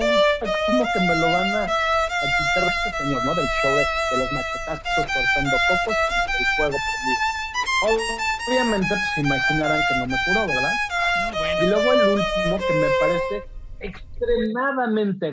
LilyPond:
\new Staff \with { instrumentName = "violin" } { \time 4/4 \tempo 4 = 143 d''4 dis''4 f''2 | e''4 f''2 e''4~ | e''2.~ e''8 f''8 | g''4 f''4 e''8 f''8 g''4 |
a''2 b''16 c'''8 a''16 ais''8 a''8 | ais''4 gis''4 g''4 f''4 | g''4 gis''4 f''4 dis''4 | d''4 dis''4 c''2 | }